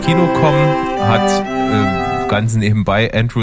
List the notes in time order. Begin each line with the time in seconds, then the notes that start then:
0.00 C3 E4 G4 C5
0.48 C4
0.94 G3 B3 D5
1.44 C3 C4 E5
1.94 B3